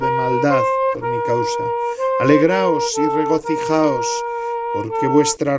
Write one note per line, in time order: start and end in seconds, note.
0.00 0.47 A#4
0.48 0.97 C5
1.00 1.96 A#4
1.96 2.45 C5
2.45 2.91 A#4
2.91 3.40 A4
3.43 4.86 A#4
4.86 5.35 A4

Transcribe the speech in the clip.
de maldad por mi causa. Alegraos y regocijaos, porque vuestra